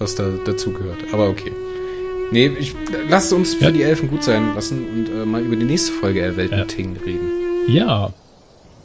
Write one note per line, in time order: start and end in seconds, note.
0.02 0.90 F#4
0.90 1.36 D#4
1.38 2.74 F#4
2.74 3.17 D#4
3.17 4.09 E4
4.14 4.57 D4
4.57 6.98 E4
6.99 7.91 F4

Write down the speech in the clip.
was da dazu gehört. Aber okay. Nee, ich lasst uns für ja. die Elfen gut sein lassen und äh, mal über die nächste Folge Erweltenting ja. reden. Ja.